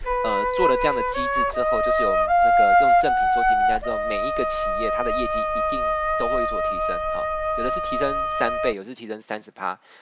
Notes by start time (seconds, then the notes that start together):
0.04 B4
1.13 C#5
1.53 D#5
2.27 F5
3.02 F#5
3.81 D#5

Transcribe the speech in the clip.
呃，做了这样的机制之后，就是有那个用赠品收集名单之后，每一个企业它的业绩一定都会有所提升，好，有的是提升三倍，有的是提升三十趴，